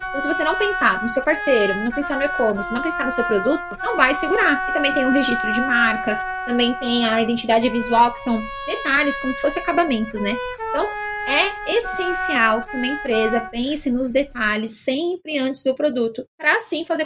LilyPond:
\new Staff \with { instrumentName = "oboe" } { \time 4/4 \tempo 4 = 142 fis'2. gis'4~ | gis'8 fis'16 f'16 fis'4 f'2~ | f'4 fis'2.~ | fis'1~ |
fis'2 b'4 cis''4~ | cis''1 | b'4 a'8 gis'2~ gis'8 | fis'2 gis'4 fis'4 | }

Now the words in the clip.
Então, se você não pensar no seu parceiro, não pensar no e-commerce, não pensar no seu produto, não vai segurar. E também tem o registro de marca, também tem a identidade visual, que são detalhes, como se fossem acabamentos, né? Então, é essencial que uma empresa pense nos detalhes sempre antes do produto, para assim fazer